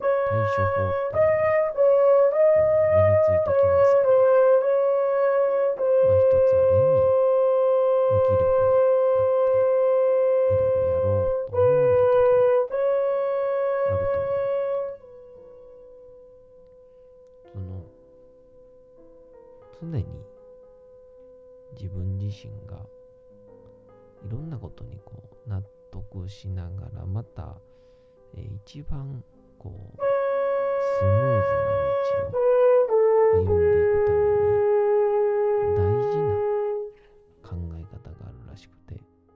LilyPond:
\new Staff \with { instrumentName = "horn" } { \time 4/4 \tempo 4 = 52 cis''4 dis''8 cis''8 dis''4 cis''8 c''8 | cis''4 c''2.~ | c''2 b'4 cis''4~ | cis''4 b'2.~ |
b'1~ | b'1~ | b'2 cis''2 | b'8 a'8 gis'2. | }